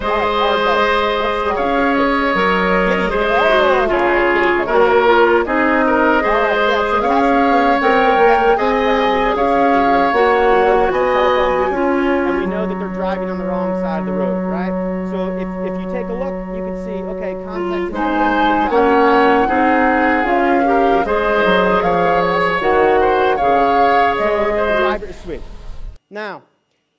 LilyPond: <<
  \new Staff \with { instrumentName = "flute" } { \time 4/4 \tempo 4 = 77 dis''2 f''8 dis''4.~ | dis''4 cis''2 dis''4~ | dis''4 f''4 g''4 gis''4 | f''4 fis''4 gis''2 |
ais''1~ | ais''2. gis''4 | fis''2 f''4 dis''4 | f''8 cis''8 fis''4 f''4 dis''4 | }
  \new Staff \with { instrumentName = "oboe" } { \time 4/4 c''2 cis''2 | c''4 gis'4 ais'4 gis'8 ais'8 | c''4 cis''2 dis''4 | cis''2 dis''4 cis''4~ |
cis''1~ | cis''2. c''4 | cis''4 gis'4. ais'8 c''4 | cis''4. c''8 cis''4. c''8 | }
  \new Staff \with { instrumentName = "clarinet" } { \time 4/4 gis'2. ais'4 | gis'8 fis'8 f'4 fis'8 f'8 dis'4 | gis'2 ais'4 gis'4~ | gis'4 fis'2 f'4 |
fis'1~ | fis'2~ fis'8 f'8 dis'4 | cis'4 dis'4 f'8 g'8 gis'4~ | gis'4 fis'4 gis'4.~ gis'16 fis'16 | }
  \new Staff \with { instrumentName = "bassoon" } { \time 4/4 gis2 cis'4 fis4 | gis4 cis4 ais4 c'4 | gis4 cis'4 c'8 ais8 c'4 | cis'4 ais4 b4 cis'4 |
fis1~ | fis2. gis4 | ais4 c'4 cis'4 gis8 fis8 | f4 dis4 cis4 gis4 | }
>>